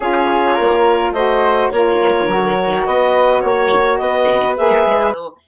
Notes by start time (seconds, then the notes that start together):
0.00 C#4 F4 G#4 C#5
0.54 A#3 A#4
1.11 A3 F#4 C5 D#5
1.70 A#3 F4 A#4 C#5
2.27 F#3 F#4
2.85 B3 B4 D#5
3.40 A#3 C#5
3.98 B3 B4 D#5
4.56 A#3 G#4 E5
4.86 G#3